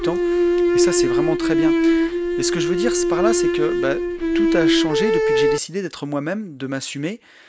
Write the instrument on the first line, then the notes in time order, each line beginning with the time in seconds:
viola
0.00 F4
1.40 E4
2.09 F4
4.20 E4
4.89 A4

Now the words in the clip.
temps, et ça c'est vraiment très bien. Mais ce que je veux dire par là, c'est que bah, tout a changé depuis que j'ai décidé d'être moi-même, de m'assumer